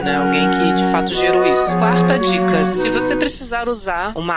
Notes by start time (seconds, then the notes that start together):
0.00 F#3 C#4 A#4 F#5
1.11 B3 F#4 D#5
1.66 F3 G#4 C#5
2.18 F#3 A#3 F#4
2.74 B2 D#4 B4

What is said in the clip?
né? Alguém que de fato gerou isso. Quarta dica, se você precisar usar uma